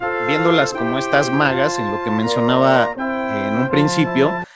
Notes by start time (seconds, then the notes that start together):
0.00 F4 A4 C5 F5
0.73 E4 G4 G5
1.47 F4 A5
2.22 A#3 D5 A#5
2.95 C4 E4 C5 G5
3.70 F3 F4 A5
4.05 E4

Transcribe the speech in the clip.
viéndolas como estas magas, en lo que mencionaba en un principio,